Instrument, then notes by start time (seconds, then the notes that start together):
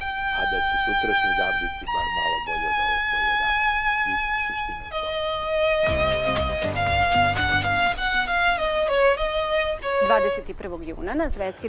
violin
0.00 G5
1.86 A#5
2.46 G#5
4.91 D#5
6.75 F5
7.35 F#5
7.63 F5
7.97 F#5
8.27 F5
8.58 D#5
8.88 C#5
9.17 D#5
9.82 C#5